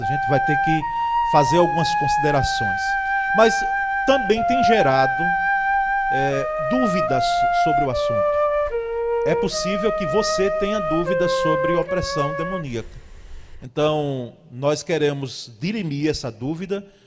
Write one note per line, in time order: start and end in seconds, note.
0.00 0.79 G5
0.80 1.58 A#5
1.58 2.35 G#5
2.35 4.33 G5
4.34 4.74 F5
4.74 6.31 G5
6.31 7.07 D#5
7.07 7.86 F5
7.90 8.69 D5
8.70 9.49 A#4
9.50 11.05 D#5
11.05 11.84 C5
11.86 12.65 C#5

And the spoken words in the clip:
A gente vai ter que fazer algumas considerações. Mas também tem gerado é, dúvidas sobre o assunto. É possível que você tenha dúvidas sobre opressão demoníaca. Então, nós queremos dirimir essa dúvida